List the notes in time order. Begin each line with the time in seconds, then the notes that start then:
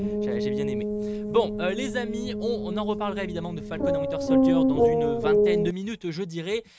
0.00 G#3
3.79 C#4
4.26 C4
4.77 A#3
5.21 G#3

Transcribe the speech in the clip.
J'ai bien aimé. Bon, les amis, on, on, en reparlera évidemment de Falcon and Winter Soldier dans une vingtaine de minutes, je dirais.